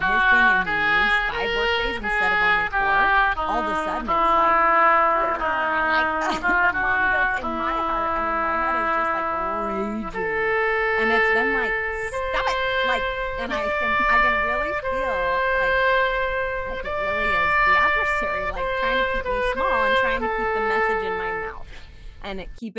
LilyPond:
\new Staff \with { instrumentName = "oboe" } { \time 4/4 \tempo 4 = 89 fis'4 gis'4 ais'4 gis'4 | g'4 dis'4 e'2 | dis'4. f'8 fis'4 e'4~ | e'2. a'4~ |
a'2 c''2 | d''2 c''2~ | c''4 d''2~ d''8 c''8~ | c''8 b'8 c''4 a'2 | }